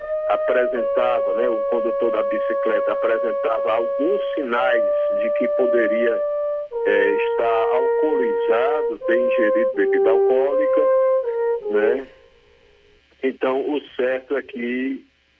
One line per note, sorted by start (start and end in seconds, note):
0.00 0.75 D#5
0.75 4.50 C#5
4.53 6.71 D5
6.71 8.96 A#4
9.00 9.74 C5
9.74 10.48 G4
10.48 11.23 C5
11.23 11.61 A#4
11.61 11.99 G#4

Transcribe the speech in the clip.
apresentava, né, o condutor da bicicleta apresentava alguns sinais de que poderia é, estar alcoolizado, ter ingerido bebida alcoólica, né? Então, o certo é que,